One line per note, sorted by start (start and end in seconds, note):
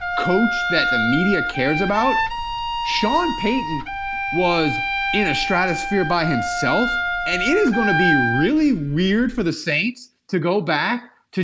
0.00 1.53 F5
1.53 1.91 G5
1.93 2.29 A5
2.29 3.83 A#5
3.85 6.16 G5
6.19 7.71 F5
7.71 8.48 G5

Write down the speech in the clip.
coach that the media cares about, Sean Payton was in a stratosphere by himself. And it is going to be really weird for the Saints to go back to